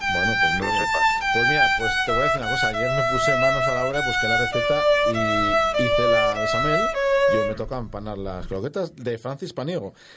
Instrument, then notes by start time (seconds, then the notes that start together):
violin
0.00 G5
0.61 A5
1.20 G5
1.79 F#5
2.07 E5
2.42 F#5
2.73 E5
3.93 F#5
4.52 D5
5.13 E5
5.74 D5
6.35 E5
6.94 C#5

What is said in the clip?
Bueno, pues Que muy lo bien. sepas. Pues mira, pues te voy a decir una cosa. Ayer me puse manos a la obra, busqué la receta y hice la besamel. Y hoy me toca empanar las croquetas de Francis Paniego.